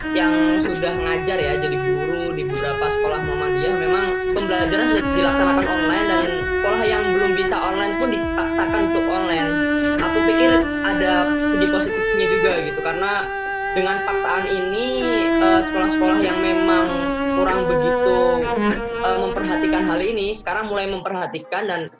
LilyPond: \new Staff \with { instrumentName = "cello" } { \time 4/4 \tempo 4 = 96 dis'4 fis'2. | gis'4 fis'2 e'8 dis'8 | cis'4 dis'8 e'8 fis'2 | e'2. d'4 |
e'4 d'2 a'4 | g'1 | e'4 dis'4 e'4 cis'4 | b4. ais16 gis16 ais4 dis'4 | }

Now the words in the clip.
yang sudah ngajar ya jadi guru di beberapa sekolah Muhammadiyah memang pembelajaran sudah dilaksanakan online dan sekolah yang belum bisa online pun dipaksakan untuk online. Aku pikir ada segi positifnya juga gitu karena dengan paksaan ini sekolah sekolah-sekolah yang memang kurang begitu uh, memperhatikan hal ini sekarang mulai memperhatikan dan